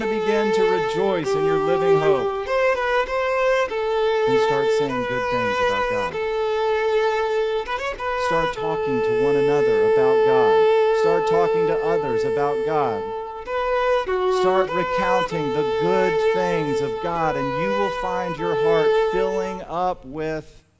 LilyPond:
\new Staff \with { instrumentName = "violin" } { \time 4/4 \tempo 4 = 98 a'2 g'2 | c''8 b'8 c''4 a'2 | b'2 a'2~ | a'8 b'16 cis''16 b'4 a'2~ |
a'1~ | a'2 b'4 fis'4 | b'4 a'2. | b'2 a'2 | }